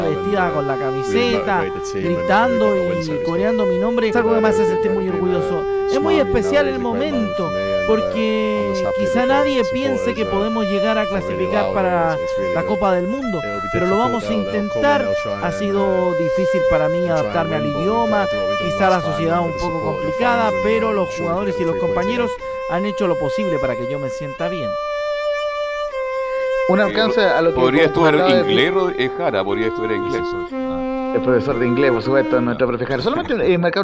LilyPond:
\new Staff \with { instrumentName = "violin" } { \time 4/4 \tempo 4 = 59 g'2 c''4 b'4 | a'4 g'2 d''4 | c''2 d''4 c''4~ | c''4 e''4 d''4. c''8~ |
c''4 d''2 c''4~ | c''4 b'4 c''2 | d''4. c''4 b'8 g'4~ | g'4 f'4 c'4 f'8 dis'8 | }